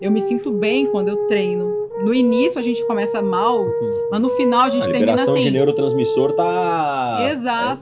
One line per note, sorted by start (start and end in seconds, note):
0.00 0.41 G4
0.41 1.89 G#4
1.90 2.11 A#4
2.13 2.55 B4
2.56 4.22 A#4
4.22 4.61 B4
4.61 5.03 C#5
5.08 5.50 B4
5.53 6.80 A4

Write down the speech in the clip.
Eu me sinto bem quando eu treino. No início a gente começa mal, mas no final a gente a termina assim. A liberação de neurotransmissor tá Exato.